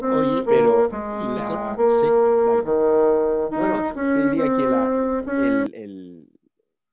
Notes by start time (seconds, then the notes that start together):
0.00 C4
0.45 A#3
0.91 G#3
1.76 A#3
2.64 D#3
3.50 D#4
3.95 C#4
4.36 C4
5.26 C#4